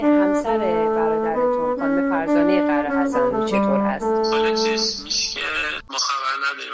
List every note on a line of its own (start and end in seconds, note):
0.00 0.44 D4
0.45 1.32 A3
1.32 1.76 B3
1.76 2.20 C#4
2.25 2.87 D4
2.87 3.09 C#4
3.12 3.31 B3
3.31 3.50 A3
3.50 3.94 G3
4.00 4.88 A3